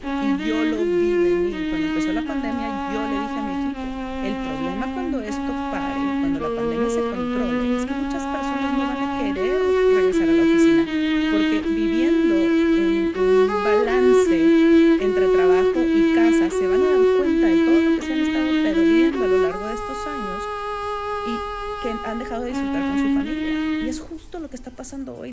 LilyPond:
\new Staff \with { instrumentName = "viola" } { \time 4/4 \tempo 4 = 80 cis'8 dis'8 f'4 dis'4 cis'4~ | cis'4 c'2 cis'4~ | cis'8 ais4 b4 cis'4.~ | cis'8 fis'4 e'4 dis'4 e'8~ |
e'4. fis'8 gis'8 fis'8 e'4 | fis'4 e'4 fis'4 e'4 | dis'4 e'8 fis'8 gis'2~ | gis'2 cis'4 dis'4 | }